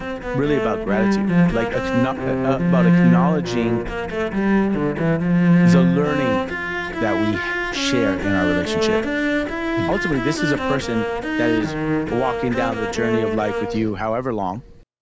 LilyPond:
\new Staff \with { instrumentName = "cello" } { \time 4/4 \tempo 4 = 139 c'8 b8 a4 g4 f8 ais8 | c'4 c4 f2 | ais,4 ais8 a8 g4 d8 e8 | f2 c'4 f'4 |
e'4 f'4 cis'4 d'4 | a4 d'4 e'4 f'8 e'8 | d'8 c'8 ais4 dis'4 dis4 | ais4 c'8 ais8 a4 ais4 | }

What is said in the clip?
really about gratitude, like uh, uh, about acknowledging the learning that we share in our relationship. Mm-hmm. Ultimately, this is a person that is walking down the journey of life with you, however long,